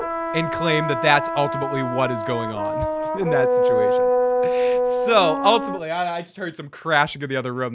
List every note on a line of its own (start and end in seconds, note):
0.00 2.55 E4
2.55 3.20 D#4
3.23 5.17 B3
5.17 5.80 C#4